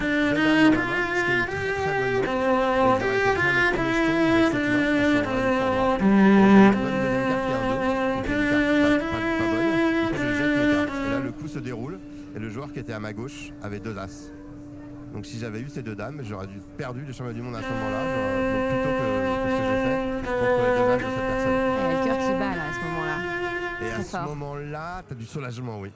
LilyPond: \new Staff \with { instrumentName = "cello" } { \time 4/4 \tempo 4 = 80 d'8 dis'8 f'4 g'4 c'4 | g'8 f'8 e'4 d'4 c'4 | g4 c'2 d'4 | e'4. d'4 cis'8 d'4~ |
d'1~ | d'2.~ d'8 c'8~ | c'2. b4 | c'2 f'2 | }